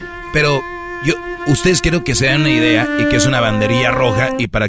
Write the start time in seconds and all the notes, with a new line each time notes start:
0.01 F4
2.26 D#4
2.77 D4
3.32 C4